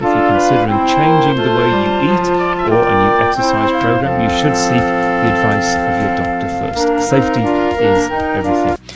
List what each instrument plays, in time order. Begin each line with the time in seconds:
0.00 bassoon D4, clarinet F4, oboe A4, flute F5
0.33 oboe B4
0.66 bassoon C4, clarinet E4, oboe C5, flute G5
1.01 bassoon A#3
1.34 bassoon A3, clarinet F4, flute A5
1.70 bassoon G3
2.04 bassoon F3
2.38 oboe D5
2.58 oboe E5
2.69 bassoon A#3, oboe D5, flute G5
3.34 bassoon C4, clarinet E4, oboe C5
3.71 flute F5
4.03 bassoon F3, clarinet C4, oboe A4
6.73 bassoon A#3, clarinet D4, oboe A#4
7.06 bassoon C4, clarinet D#4
7.41 bassoon D4, clarinet F4
7.76 bassoon A#3, clarinet D4
8.09 clarinet D#4, bassoon D#4, flute G5
8.42 bassoon D4, clarinet F4, flute F5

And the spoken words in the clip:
If you're considering changing the way you eat or a new exercise program, you should seek the advice of your doctor first. Safety is everything.